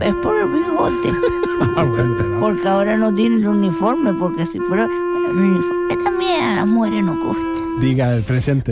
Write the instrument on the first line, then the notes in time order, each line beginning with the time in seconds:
clarinet
0.00 F4
3.42 E4
4.55 F4
6.80 E4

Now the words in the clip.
Es por el bigote. Ah, bueno, será. Porque ahora no tiene el uniforme, porque si fuera... Bueno, el uniforme también a las mujeres nos gusta. Diga el presente.